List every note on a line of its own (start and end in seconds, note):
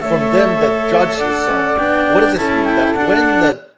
0.00 1.18 A3
0.00 1.76 A4
0.00 1.16 C#5
0.00 1.18 E5
1.16 1.46 D4
1.16 2.34 D5
1.16 1.77 F#5
1.46 1.75 C#4
1.77 2.35 B3
1.77 2.36 D4
1.77 2.35 G5
2.36 2.94 C#4
2.36 2.95 E4
2.36 3.52 A4
2.36 2.64 A5
2.64 2.93 G5
2.94 3.52 D4
2.94 3.52 F#5